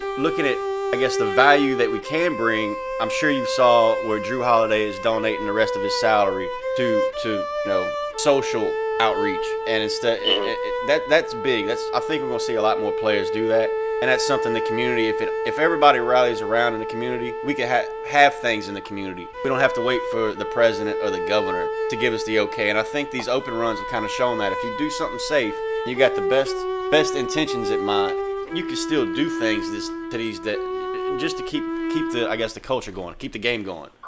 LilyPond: \new Staff \with { instrumentName = "violin" } { \time 4/4 \tempo 4 = 59 g'2 c''2~ | c''4 b'4. c''8 d''4 | a'2 b'4 a'4~ | a'1~ |
a'2. b'4 | a'2. b'4~ | b'4 a'8 g'8 fis'4 g'4 | e'2 fis'4 e'4 | }